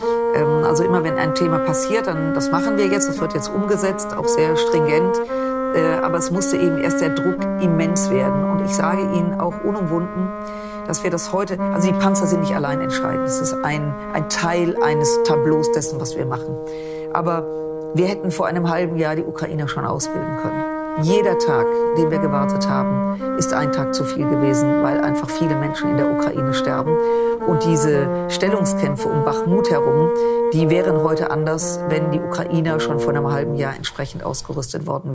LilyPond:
\new Staff \with { instrumentName = "bassoon" } { \time 4/4 \tempo 4 = 57 ais4 c'4 cis'4 gis4 | ais4 c'4 cis'4 g4~ | g4 gis2 g4 | c'4 gis4 ais4 dis4~ |
dis2. dis'4 | ais4 g4 c'4 d'4 | dis'8 d'8 c'8 ais8 a8 f8 g8 a8 | ais4 dis4 f4 ais,4 | }